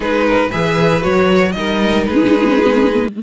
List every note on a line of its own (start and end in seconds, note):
0.00 0.48 G#3
0.00 0.51 D#4
0.00 0.25 G#4
0.00 0.51 B4
0.27 0.49 A#4
0.49 1.04 E3
0.49 1.01 G#4
0.49 1.52 B4
0.49 1.02 E5
1.01 1.56 F#3
1.01 1.52 F#4
1.01 1.52 C#5
1.52 2.08 G3
1.52 3.08 D#4
1.52 2.09 A#4
1.52 2.03 D#5
2.05 3.08 G#3
2.05 3.08 G#4
2.05 3.08 B4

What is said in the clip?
Gerade wenn man auf dem Kettenkarussell fährt.